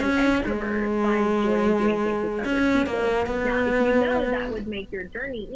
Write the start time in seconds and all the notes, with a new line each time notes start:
0.00 C#4
0.45 G#3
2.44 C#4
2.86 A#3
3.26 B3